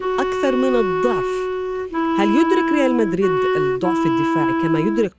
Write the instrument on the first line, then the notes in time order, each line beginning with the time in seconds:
clarinet
0.00 F#4
1.90 E4
3.18 F#4
3.79 E4